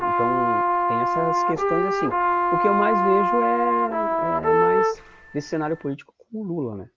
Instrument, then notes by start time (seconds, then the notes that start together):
trombone
0.00 F4
1.57 G4
2.10 F4
3.91 E4
4.42 A4